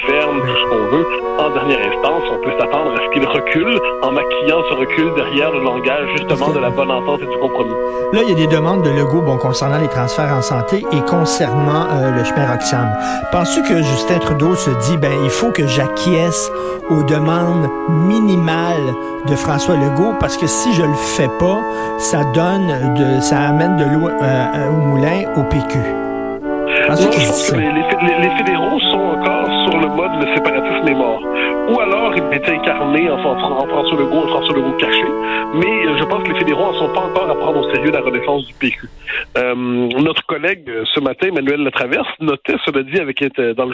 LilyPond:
<<
  \new Staff \with { instrumentName = "flute" } { \time 4/4 \tempo 4 = 50 d''4 fis''4 e''4 dis''4 | cis''2 dis''2 | e''4 fis''4 gis''8 fis''8 e''4 | dis''2 cis''2 |
gis''4 a''2 fis''4 | e''2 d''4 g''4 | fis''4 e''4 d''4. cis''8 | b'4 cis''2 b'4 | }
  \new Staff \with { instrumentName = "saxophone" } { \time 4/4 b'4 cis''8 b'8 cis''4 b'4~ | b'4 ais'4 b'2~ | b'4 cis''8 ais'8 dis''4. cis''8~ | cis''8 c''16 cis''16 c''4 gis'2 |
cis''2. a'4~ | a'8 b'8 a'8 g'8 fis'4 b'4 | a'4. g'8 fis'4 e'8 fis'8 | gis'4 a'2. | }
  \new Staff \with { instrumentName = "clarinet" } { \time 4/4 fis'1 | gis'4 fis'2. | gis'4 cis'8 fis'8 dis'8 cis'16 c'16 cis'8 e'8 | a'8 fis'8 dis'8 gis'16 fis'16 e'2~ |
e'2. d'4~ | d'4 cis'4 d'4 b8 cis'8 | d'4 cis'4 d'8 cis'8 b4 | e'2 fis'2 | }
  \new Staff \with { instrumentName = "bassoon" } { \time 4/4 b4 ais2 b4 | e4 fis4 b4 ais4 | gis4 ais8 dis'8 c'8 gis8 cis'8 a8 | fis8 dis8 gis4 cis2 |
cis'4 a2 d'4 | a4 a,4 d4 e4 | fis8 g8 a4 b8 a8 gis8 fis8 | e4 a4 fis8 e8 d4 | }
>>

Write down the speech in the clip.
ferme, tout ce qu'on veut. En dernière instance, on peut s'attendre à ce qu'il recule en maquillant ce recul derrière le langage, justement, de la bonne entente et du compromis. Là, il y a des demandes de Legault, bon, concernant les transferts en santé et concernant euh, le chemin. Penses-tu que Justin Trudeau se dit, ben, il faut que j'acquiesce aux demandes minimales de François Legault? Parce que si je le fais pas, ça donne de, ça amène de l'eau euh, au moulin au PQ? Non, je pense que les, les, les, fédéraux sont encore sur le mode le séparatisme est mort. Ou alors il est incarné en, en François Legault, un François Legault caché, mais euh, je pense que les fédéraux en sont pas encore à prendre au sérieux la renaissance du PQ. Euh, notre collègue euh, ce matin, Emmanuel Latraverse, notait, cela dit, avec euh, dans le